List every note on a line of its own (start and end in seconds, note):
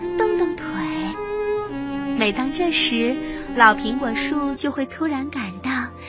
0.00 0.57 F4
0.58 1.13 D#4
1.13 1.69 G#4
1.69 2.26 C#4
2.29 3.44 D#4
3.44 4.56 C#4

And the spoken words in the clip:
动动腿。每当这时，老苹果树就会突然感到